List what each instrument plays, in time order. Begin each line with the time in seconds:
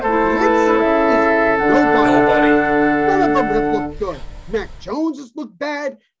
0.00 bassoon A3, oboe A4, flute C5
0.08 clarinet E4
0.40 flute B4
0.78 bassoon C#3, flute E5
1.57 bassoon D3, clarinet D4, flute F#5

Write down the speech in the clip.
The answer is nobody. Nobody. None of them have looked good. Mac Jones has looked bad.